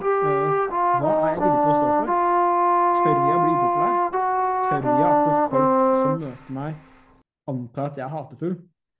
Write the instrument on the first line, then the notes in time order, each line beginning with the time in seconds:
trombone
0.00 G4
0.70 F4
1.02 D#4
1.39 D4
2.06 F4
4.12 F#4
4.82 D4
5.50 C4